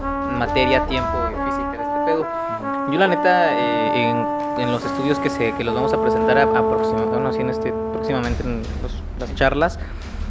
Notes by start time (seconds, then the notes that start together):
0.00 C#4
0.45 D4
0.89 E4
1.32 C#4
1.76 D4
2.21 E4
2.60 C#4
3.06 D4
4.79 C#4
5.64 A3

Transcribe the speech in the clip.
materia, tiempo y física de este pedo. Yo la neta, eh, en, en los estudios que, se, que los vamos a presentar a, bueno, así en este, próximamente en los- las charlas,